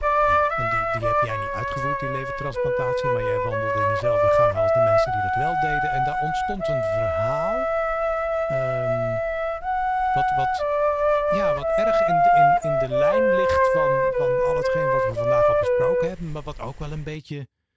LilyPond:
\new Staff \with { instrumentName = "flute" } { \time 4/4 \tempo 4 = 119 d''4 e''4 d''8 cis''4.~ | cis''4 b'2 cis''4 | d''4 e''4 fis''2~ | fis''4 e''2.~ |
e''2. fis''4~ | fis''4 d''2 e''4 | f''4 e''8 d''8 c''2 | b'4 c''4 d''4 b'4 | }